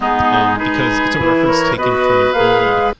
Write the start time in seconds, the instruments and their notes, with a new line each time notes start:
0.00 bassoon G#3, clarinet B3, oboe D#4, flute G#4
0.56 clarinet D#4, oboe G#4, flute B4
1.17 bassoon E3, clarinet E4
1.46 oboe A#4, flute C#5
1.75 bassoon B3, clarinet F#4, oboe B4, flute D#5
2.33 bassoon A#3, clarinet G#4, flute F5
2.65 bassoon G#3